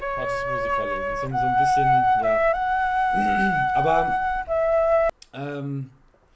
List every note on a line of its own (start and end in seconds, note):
0.00 1.28 C#5
1.31 2.23 F#5
2.23 2.53 E5
2.53 4.44 F#5
4.47 5.09 E5